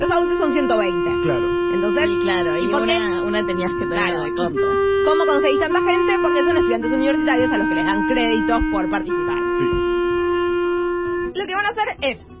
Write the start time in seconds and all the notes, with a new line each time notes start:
0.00 F4
4.53 G4
5.67 F4
6.78 D#4
9.06 F4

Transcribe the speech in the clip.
los adultos son 120. Claro. Entonces, Y claro, y, por qué? una, una tenías que tener Claro. de contra. ¿Cómo conseguís tanta gente? Porque son estudiantes universitarios a los que les dan créditos por participar. Sí. Lo que van a hacer es,